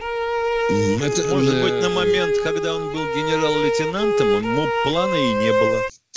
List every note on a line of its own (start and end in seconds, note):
0.00 0.98 A#4
1.00 2.95 G#4
2.95 3.93 A#4
3.97 4.43 G#4
4.43 4.92 A#4
4.93 5.90 C5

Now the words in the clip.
Это, Может быть, на момент, когда он был генерал-лейтенантом, моб-плана и не было.